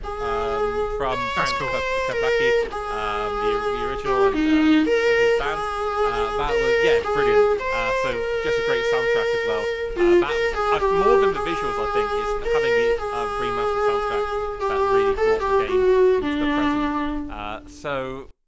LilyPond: \new Staff \with { instrumentName = "viola" } { \time 4/4 \tempo 4 = 111 gis'2 cis''4 c''4 | ais'4 gis'2~ gis'8 g'8 | dis'4 ais'4 gis'2 | ais'4 gis'4 c''4 ais'4~ |
ais'2~ ais'8 f'8 ais'8 gis'8 | g'4 gis'2 ais'4 | gis'2. g'4 | a'8 g'8 fis'4 d'2 | }